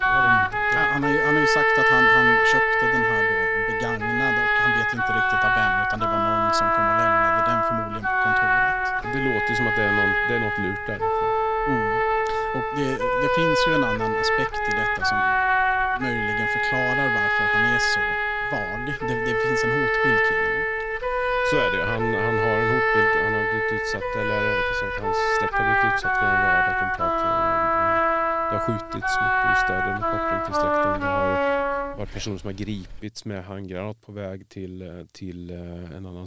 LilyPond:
\new Staff \with { instrumentName = "oboe" } { \time 4/4 \tempo 4 = 60 fis'8 gis'8 a'2. | gis'4 fis'4 e'2 | fis'4 gis'2 a'4~ | a'4 b'4 a'8 gis'8 fis'4 |
gis'2. a'4~ | a'4 b'4 a'2 | b'4 a'8 g'8 fis'4 e'4~ | e'4 fis'4 e'8 d'8 cis'4 | }